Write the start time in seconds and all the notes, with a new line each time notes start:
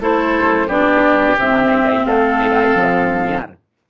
0.00 A3 E4 A4 C5
0.67 B3 D4 G4 D5
1.38 C4 E5
2.04 A3 A4 F5
2.74 F3